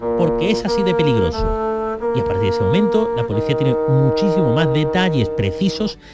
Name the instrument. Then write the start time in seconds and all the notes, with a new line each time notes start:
bassoon
0.00 A#2
0.66 A#3
1.32 A3
1.99 A#3
3.29 D#3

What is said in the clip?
porque es así de peligroso. Y a partir de ese momento la policía tiene muchísimo más detalles precisos